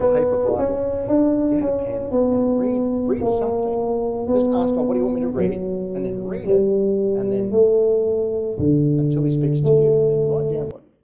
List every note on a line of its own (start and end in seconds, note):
0.00 0.52 B3
0.56 1.07 C#4
1.07 1.61 D4
1.61 2.11 C#4
2.11 3.18 B3
3.21 4.27 A#3
4.27 5.34 B3
5.37 6.44 F#3
6.45 7.51 G3
7.51 8.58 A3
8.58 9.63 D3
9.63 10.70 A3